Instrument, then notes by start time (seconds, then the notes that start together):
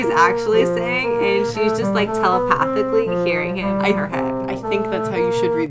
bassoon
0.00 A#3
0.51 F3
1.02 A#3
1.54 A3
1.80 G3
2.05 A3
2.29 B3
2.58 C4
3.05 F3
3.60 G3
4.09 C3
4.62 A3
5.13 A#3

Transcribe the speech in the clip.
he's actually saying, and she's just like telepathically hearing him in I- her head. I think that's how you should read